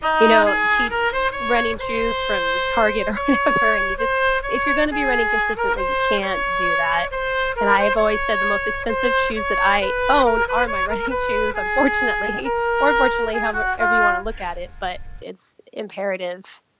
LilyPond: \new Staff \with { instrumentName = "oboe" } { \time 4/4 \tempo 4 = 135 dis'4 gis'4 ais'8 c''8 cis''4 | c''2. cis''4~ | cis''4 c''4 cis''4 gis'4~ | gis'8 ais'8 c''4 cis''2 |
c''4 ais'8 c''8 cis''2 | c''4 cis''4 b'4 ais'8 b'8 | cis''8 ais'8 b'4 gis'2 | ais'2 gis'8 fis'8 f'4 | }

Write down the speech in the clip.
you know, cheap running shoes from Target or whatever. And you just, if you're going to be running consistently, you can't do that and I've always said the most expensive shoes that I own are my running shoes, unfortunately, or fortunately, however you want to look at it. But it's imperative